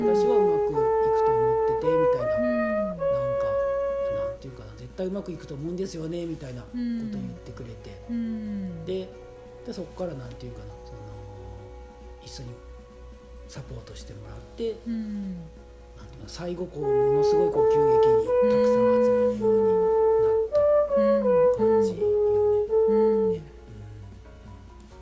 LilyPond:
\new Staff \with { instrumentName = "horn" } { \time 4/4 \tempo 4 = 82 gis'4 a'4. b'8 dis''4 | cis''2 b'2~ | b'1~ | b'1~ |
b'1~ | b'2. gis'4 | a'4 b'4. a'4. | d''8 cis''8 b'8 a'8 gis'4 a'4 | }